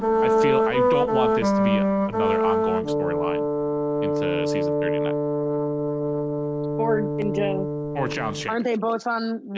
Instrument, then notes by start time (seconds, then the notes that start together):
bassoon
0.00 A3
0.71 B3
1.06 A3
1.40 G3
2.11 A3
2.82 D3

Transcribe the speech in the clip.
I feel I don't want this to be another ongoing storyline into season 39 Or into, or challenge aren't they both on War?